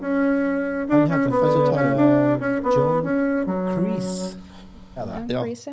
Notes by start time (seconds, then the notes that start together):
0.00 C#4
0.88 D4
1.08 C#4
1.29 B3
1.74 C#4
1.96 D4
2.39 C#4
2.63 B3
3.03 C#4
3.46 F#3